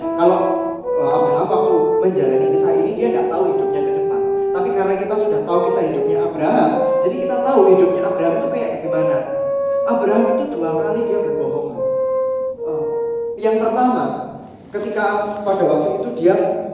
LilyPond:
\new Staff \with { instrumentName = "horn" } { \time 4/4 \tempo 4 = 143 e'2 b'4. a'8~ | a'4 g'2 fis'4 | g'1 | gis'4 ais'4 gis'4 dis'4 |
c''4 cis''2.~ | cis''4 c''4 cis''2 | c''4 ais'2. | c''2 ais'2 | }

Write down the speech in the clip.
kalau eh, Abraham waktu menjalani kisah ini dia tidak tahu hidupnya ke depan. Tapi karena kita sudah tahu kisah hidupnya Abraham, jadi kita tahu hidupnya Abraham itu kayak gimana. Abraham itu dua kali dia berbohong. Uh, yang pertama, ketika pada waktu itu dia